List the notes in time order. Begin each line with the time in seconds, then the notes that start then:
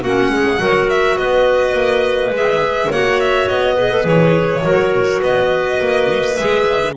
0.00 A#3 C#4 F#4 F#5
0.30 G#3 G#4
0.57 F#3 F#4 A#4
0.89 E5
1.17 B3 B4 D#5
1.73 A#3
2.30 G#3 G#4
2.36 E5
2.89 A#3 F#4 C#5 F#5
3.20 E5
3.47 B3 D#5
3.73 G#4 B4
3.91 A4
4.03 E3 G#4 C#5
4.61 F#3 F#4 A#4
5.21 B3 B4 D#5
5.80 A#3
6.36 G#3 G#4 E5